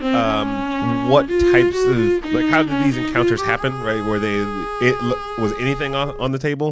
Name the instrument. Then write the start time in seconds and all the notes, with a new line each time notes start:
viola
0.00 C4
0.23 C#4
1.28 F4
1.72 F#4
1.97 F4
2.23 D#4
2.67 C#4
2.92 D#4
3.14 F4
3.37 G4
3.57 G#4